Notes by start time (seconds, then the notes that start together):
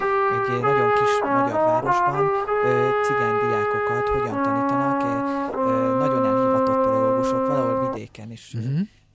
0.00 G4
0.63 G#4
1.23 C#4
1.51 D#4
1.86 F4
2.13 G4
2.47 G#4
4.30 C#4
5.54 C4